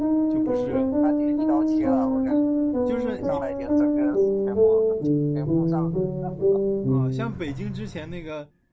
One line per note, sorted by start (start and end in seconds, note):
0.00 0.45 D#4
0.46 0.69 B3
0.71 0.92 C4
0.92 1.37 D4
1.37 1.83 D#4
1.83 2.28 C4
2.28 2.73 D4
2.73 3.18 B3
3.22 3.67 C#4
3.67 4.13 D4
4.13 4.55 G3
4.55 5.00 A3
5.00 5.45 D3
5.46 5.92 E3
5.93 6.38 F#3
6.40 6.83 G3
6.83 7.29 C3